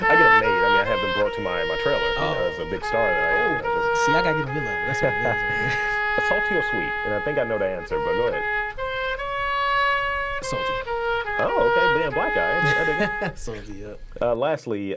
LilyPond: \new Staff \with { instrumentName = "oboe" } { \time 4/4 \tempo 4 = 144 a'4 ais'4 c''4 ais'4~ | ais'2~ ais'8. gis'4~ gis'16~ | gis'8. ais'2 gis'4~ gis'16~ | gis'1~ |
gis'2. ais'4 | gis'4 c''4 cis''2~ | cis''4 c''4 ais'4 gis'8 ais'8~ | ais'4 gis'2. | }